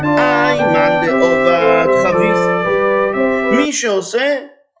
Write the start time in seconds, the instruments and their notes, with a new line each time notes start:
0.00 tuba D4, trombone F4, horn D5, trumpet A5
0.57 tuba B3, trombone D4, trumpet G5
1.06 tuba C4, trombone G4, horn C5, trumpet E5
1.58 tuba A3, trombone C4, trumpet F5
1.84 tuba G3, trumpet E5
2.11 tuba F3, trombone A4, trumpet D5
2.62 tuba G3, trombone G4, horn B4
3.13 tuba C4, horn C5, trumpet E5
3.43 horn B4